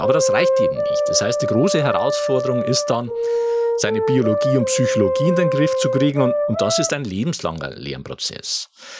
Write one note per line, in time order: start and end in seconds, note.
0.00 0.75 C5
0.75 3.06 D5
3.07 3.84 A#4
3.84 4.22 A4
4.22 4.59 D5
4.59 6.13 C5
6.15 6.53 D5
6.53 6.90 E5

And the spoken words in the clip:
Aber das reicht eben nicht. Das heißt, die große Herausforderung ist dann, seine Biologie und Psychologie in den Griff zu kriegen. Und, und das ist ein lebenslanger Lernprozess.